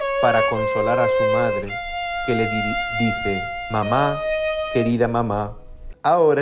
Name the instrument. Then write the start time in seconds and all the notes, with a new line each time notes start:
violin
0.00 C#5
0.54 C5
1.69 F5
3.81 D#5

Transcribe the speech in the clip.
para consolar a su madre, que le dice, mamá, querida mamá, ahora